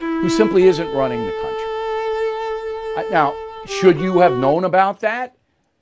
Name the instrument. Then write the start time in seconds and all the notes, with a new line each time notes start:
violin
0.00 E4
0.60 A4
3.66 G4
3.97 F#4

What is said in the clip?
who simply isn't running the country. I, now, should you have known about that